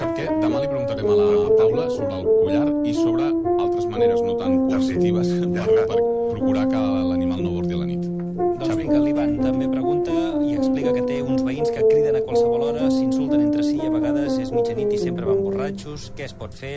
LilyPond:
\new Staff \with { instrumentName = "tuba" } { \time 4/4 \tempo 4 = 122 e'8 dis'8 cis'4 gis4 a8 b8 | cis'8 a8 d'4 e'4 f'4 | ais4 c'4 f4. a8 | ais4 c'2 f4~ |
f4 f'8 e'8 d'4 c'4 | f'8 e'8 d'8 c'8 b4 c'8 ais8 | a4 ais4 c'4 d'4 | dis'8 d'8 c'8 ais8 gis8 f8 g4 | }